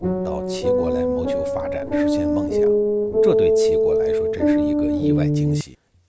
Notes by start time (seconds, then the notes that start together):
0.02 F#3
0.62 B3
1.24 C#4
1.90 D4
2.49 G#3
3.12 A3
4.39 D4
4.99 D3